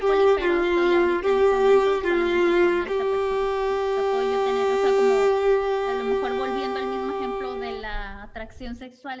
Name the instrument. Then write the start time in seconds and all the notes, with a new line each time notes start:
violin
0.00 G4
0.41 F4
1.22 G4
2.03 F4
2.87 G4